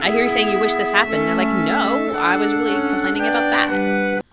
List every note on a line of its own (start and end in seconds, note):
0.00 1.07 B3
0.00 1.05 E4
0.00 1.07 G#4
0.00 2.11 E5
1.05 2.10 A3
1.05 2.11 C#4
1.05 3.18 A4
2.11 4.21 D4
2.11 2.65 D4
2.11 3.18 F#5
2.65 3.16 C#4
3.16 3.69 B3
3.16 3.69 D5
3.16 3.67 G5
3.67 4.21 G3
3.67 4.21 B4
3.67 4.20 F#5